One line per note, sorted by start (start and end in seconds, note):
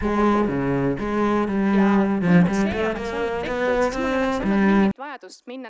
0.01 0.48 G#3
0.48 0.97 C#3
0.99 1.48 G#3
1.48 2.21 G3
2.21 2.46 F3
2.47 2.71 G3
2.72 2.96 A3
2.96 3.45 A#3
3.46 3.92 B3
3.92 4.41 C4
4.43 4.91 G3